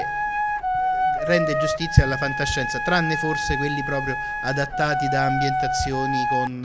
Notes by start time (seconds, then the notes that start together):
0.00 G#5
0.60 F#5
1.18 D#5
1.79 G#5
4.70 F#5
5.91 G#5